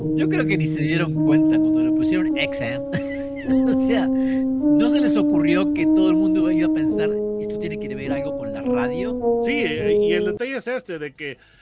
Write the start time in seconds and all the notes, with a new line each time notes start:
0.00 D#3
1.15 D#4
2.29 C#4
3.46 C4
4.60 D4
5.76 D#4
6.89 G#3
8.07 C#4
8.64 B3
9.20 A#3
9.78 G#3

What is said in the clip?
Yo creo que ni se dieron cuenta cuando le pusieron XM. o sea, no se les ocurrió que todo el mundo iba a pensar ¿esto tiene que ver algo con la radio? Sí, eh, y el detalle es este, de que